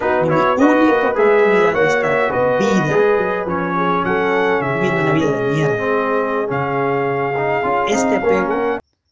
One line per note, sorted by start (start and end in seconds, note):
0.00 0.87 B3
0.00 0.27 D#4
0.00 0.59 F#4
0.00 0.28 B4
0.28 0.57 E4
0.28 0.58 C#5
0.58 1.15 F#4
0.58 1.73 B4
0.58 1.16 D#5
0.87 1.15 A#3
1.15 1.73 G#3
1.15 1.72 G#4
1.15 1.74 E5
1.73 2.31 A#3
1.73 2.88 F#4
1.73 2.29 C#5
1.73 2.02 F#5
2.02 2.31 E5
2.29 2.60 B3
2.29 3.74 B4
2.29 3.47 D#5
2.60 2.74 A#3
2.74 2.88 B3
2.89 3.17 G#3
2.89 3.47 G#4
3.17 3.45 F#3
3.45 4.03 F3
3.45 5.78 C#4
3.45 4.04 C#5
3.75 4.04 G#4
4.04 4.60 F#3
4.04 4.63 A4
4.04 4.61 F#5
4.60 5.18 C#3
4.60 4.89 G#4
4.60 5.19 E5
4.89 5.18 G4
5.19 6.50 G#3
5.19 8.22 G#4
5.19 6.49 D#5
5.78 6.47 C4
6.47 7.63 C#3
6.47 7.33 C#4
6.47 8.49 F5
7.37 7.62 D#4
7.62 7.90 C#4
7.62 7.91 F4
7.90 8.19 C4
7.90 8.21 D#4
8.22 8.80 A#3
8.22 8.80 C#4
8.22 8.79 A#4
8.49 8.78 F#5